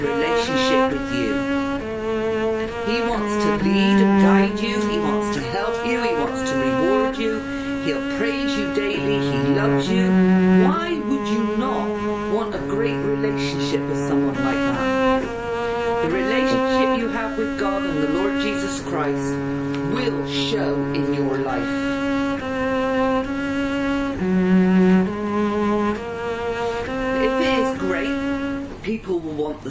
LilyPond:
\new Staff \with { instrumentName = "cello" } { \time 4/4 \tempo 4 = 67 ais8 c'8 cis'4 a4 ais8 gis8 | g4 gis4 ais4 c'4 | cis'2 cis4 fis4 | gis2 cis2 |
cis'8 c'8 ais4 c'4 cis'4~ | cis'4 cis2. | cis'4 c'4 cis'4 fis4 | gis4 ais4 c'4 cis'4 | }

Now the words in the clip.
relationship with you. He wants to lead and guide you. He wants to help you. He wants to reward you. He'll praise you daily. He loves you. Why would you not want a great relationship with someone like that? The relationship you have with God and the Lord Jesus Christ will show in your life. If it is great, people will want the